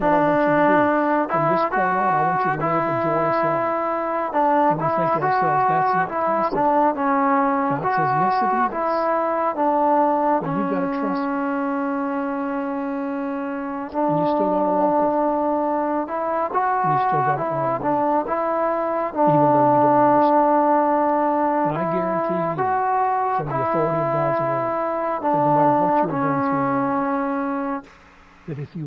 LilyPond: \new Staff \with { instrumentName = "trombone" } { \time 4/4 \tempo 4 = 69 d'4. e'8 fis'4 e'4~ | e'4 d'8 e'8 fis'4 e'8 d'8 | cis'4 fis'4 e'4 d'4 | cis'1 |
d'2~ d'8 e'8 fis'4 | e'8 d'8 e'4 d'2~ | d'4 e'4 fis'4 e'4~ | e'4 d'4 cis'2 | }